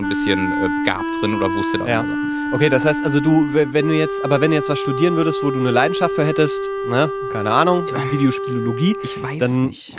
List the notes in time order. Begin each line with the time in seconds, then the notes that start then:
0.00 D4
0.95 E4
1.86 D4
3.75 G4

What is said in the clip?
ein bisschen äh, begabt drin oder wusste da Ja. Sachen. Okay, das heißt also du, wenn du jetzt, aber wenn du jetzt was studieren würdest, wo du eine Leidenschaft für hättest, ne, keine Ahnung, Videospielologie, Ich weiß dann, nicht.